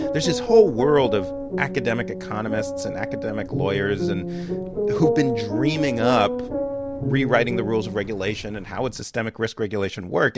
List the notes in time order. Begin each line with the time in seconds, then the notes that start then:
0.00 C#4
0.23 B3
0.46 A#3
0.77 B3
1.00 C#4
1.50 F#3
2.47 C#4
3.52 C#3
3.98 F3
4.48 F#3
4.75 G#3
5.01 A#3
5.50 D#4
5.74 C#4
5.99 B3
6.50 C#4
7.01 C#3
7.48 F#3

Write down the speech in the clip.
There's this whole world of academic economists and academic lawyers and who've been dreaming up rewriting the rules of regulation and how would systemic risk regulation work.